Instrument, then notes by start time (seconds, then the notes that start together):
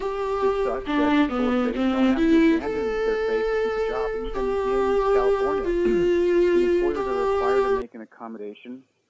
viola
0.00 G4
0.86 D4
1.28 B3
1.75 C4
2.17 E4
2.61 A4
4.34 G4
5.64 F4
6.95 G4